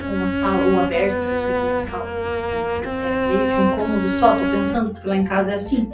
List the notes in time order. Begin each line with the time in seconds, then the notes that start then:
0.00 C#4
0.92 B3
1.88 A#3
2.84 C4
3.80 C#4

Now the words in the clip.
Com a sala, ou aberta, não sei como é que fala, assim, né? Mas é meio que um cômodo só, tô pensando, porque lá em casa é assim.